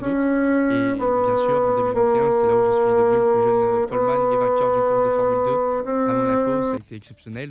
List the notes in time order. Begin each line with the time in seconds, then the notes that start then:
0.00 C#4
0.99 B3
1.94 A#3
3.90 B3
5.84 C4